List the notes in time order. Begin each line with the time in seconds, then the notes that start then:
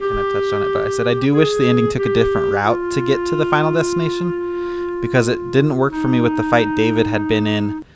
0.00 G4
1.30 G#4
1.95 G4
2.63 F4
5.88 D#4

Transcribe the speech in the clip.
kind of touched on it, but I said I do wish the ending took a different route to get to the final destination because it didn't work for me with the fight David had been in